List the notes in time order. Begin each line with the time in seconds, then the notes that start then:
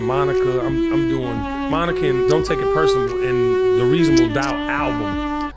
0.00 F#4
0.60 E4
1.21 C#4
1.85 F#4
2.46 G4
3.07 F#4
3.98 E4
4.28 D4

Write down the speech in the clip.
Monica, I'm, I'm doing Monica and Don't Take It Personal and the Reasonable Doubt album